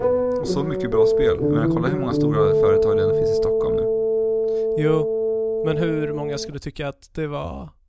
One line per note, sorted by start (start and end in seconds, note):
0.00 0.46 B3
0.46 0.91 F#3
0.91 1.38 A3
1.41 1.60 D3
1.60 1.84 E3
1.85 2.08 F#3
2.10 2.33 D3
2.33 6.51 A3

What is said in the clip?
Och så mycket bra spel. Jag menar, kolla hur många stora företag det ändå finns i Stockholm nu. Jo, men hur många skulle tycka att det var